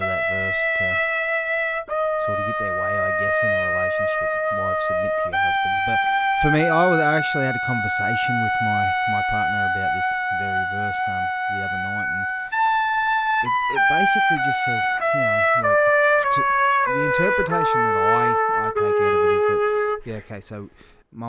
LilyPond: \new Staff \with { instrumentName = "trumpet" } { \time 4/4 \tempo 4 = 96 e''2. dis''4~ | dis''1~ | dis''8 g''2 fis''4.~ | fis''1~ |
fis''1 | a''4. b''8 g''4 fis''4 | e''4 d''4 cis''4 b'4 | a'2 gis'2 | }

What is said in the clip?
of that verse to sort of get their way, I guess, in a relationship. Wives submit to your husbands. But for me, I was I actually had a conversation with my my partner about this very verse um the other night, and it it basically just says, you know, like to, the interpretation that I I take out of it is that yeah, okay, so my